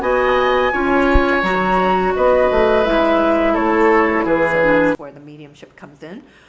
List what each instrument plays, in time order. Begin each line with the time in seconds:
0.00 bassoon B3, clarinet F#4, oboe D#5, flute G#5
0.72 bassoon C#4, clarinet F4, oboe C#5
1.42 bassoon F#3, clarinet F#4, flute A#5
2.14 bassoon B3, oboe B4, flute D#5
2.50 bassoon A3
2.84 bassoon G#3, clarinet E4, flute E5
3.53 bassoon A3, oboe A4, flute C#5
4.25 bassoon E3, oboe G#4, flute B4
4.61 clarinet D4